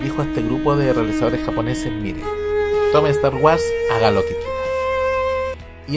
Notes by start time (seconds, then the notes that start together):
0.00 D#4
2.21 G#4
3.33 A#4
4.44 C5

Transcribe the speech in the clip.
dijo a este grupo de realizadores japoneses, mire, tome Star Wars, haga lo que quiera. Y